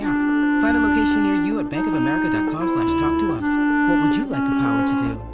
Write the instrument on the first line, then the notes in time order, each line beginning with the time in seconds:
clarinet
0.00 D4
1.71 D#4
2.57 E4
3.39 D4
4.28 C#4